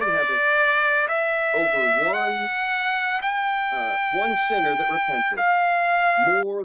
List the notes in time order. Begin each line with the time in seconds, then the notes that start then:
0.00 D5
1.08 E5
2.13 F#5
3.21 G5
5.36 F5